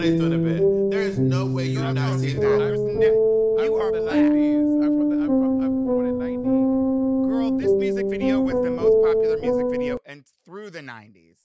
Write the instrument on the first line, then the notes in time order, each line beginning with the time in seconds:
tuba
0.00 E3
0.57 G3
1.16 C3
2.35 G#3
2.95 A3
4.10 D4
5.27 C4
5.85 B3
6.44 C4
7.61 G3
8.20 C4
8.50 B3
8.80 A3
9.42 B3